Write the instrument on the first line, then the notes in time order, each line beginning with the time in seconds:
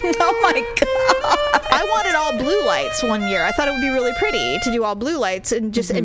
violin
0.00 A#4
0.82 C5
1.21 D5
1.63 D#5
1.99 F5
2.19 D#5
2.43 D5
2.81 D#5
3.19 F5
3.60 G5
3.99 F5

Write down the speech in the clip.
Oh my god! i wanted all blue lights one year. I thought it would be really pretty to do all blue lights and just and